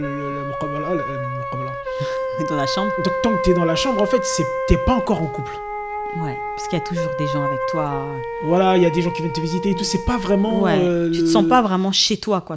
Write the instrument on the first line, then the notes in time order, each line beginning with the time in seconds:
flute
0.00 C#5
1.85 C5
5.10 G#4
6.94 C5
7.89 A#4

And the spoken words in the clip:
le, le le- euh, Dans la chambre. donc, tant que tu es dans la chambre, en fait, c'est- t'es pas encore en couple. Ouais. Parce qu'il y a toujours des gens avec toi. Voilà, il y a des gens qui viennent te visiter et tout. C'est pas vraiment. ouais. euh, tu te sens pas vraiment chez toi, quoi.